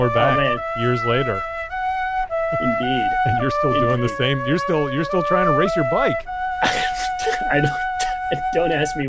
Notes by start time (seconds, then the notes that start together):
0.00 D5
0.56 E5
1.69 F#5
2.29 E5
2.82 F#5
3.39 D5
3.96 C#5
5.09 D5
5.64 E5
6.25 F#5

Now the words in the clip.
we're oh, back man. years later indeed. and you're still doing the same you're still you're still trying to race your bike I don't. Don't ask me